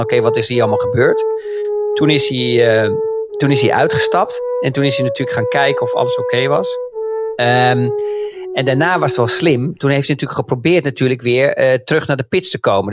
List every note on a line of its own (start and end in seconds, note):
0.00 0.47 A4
0.50 0.97 B4
0.97 1.40 A4
1.40 2.34 G#4
2.36 3.29 A4
3.29 3.75 G#4
3.75 4.21 A4
4.23 4.70 B4
4.71 5.17 C#5
5.17 6.92 B4
6.92 7.38 A4
7.38 8.32 G#4
8.32 9.73 F#4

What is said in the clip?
oké, wat is hier allemaal gebeurd? Toen is hij, eh, toen is hij uitgestapt en toen is hij natuurlijk gaan kijken of alles oké was. Ehm, en daarna was het wel slim. Toen heeft hij natuurlijk geprobeerd natuurlijk weer eh, terug naar de pits te komen.